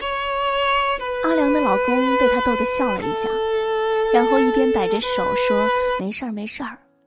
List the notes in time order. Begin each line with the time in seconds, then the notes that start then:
0.00 C#5
0.99 B4
3.01 A4
5.02 B4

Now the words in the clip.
阿良的老公被他逗得笑了一下，然后一边摆着手说：“没事儿，没事儿”，